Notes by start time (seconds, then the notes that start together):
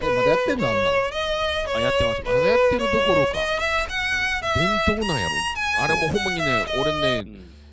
0.01 B4
0.58 C#5
1.11 D#5
1.66 C#5
2.25 B4
2.79 C#5
3.33 D#5
3.59 E5
3.89 F#5
4.41 E5
5.01 A#5
5.55 G#5
6.14 F#5
6.38 E5
6.66 D#5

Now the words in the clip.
え、まだやってんのあんなそうそうそうあ、やってます、まだ。まだやってるどころか。うん。伝統なんやろ。あれもほんまにね俺ね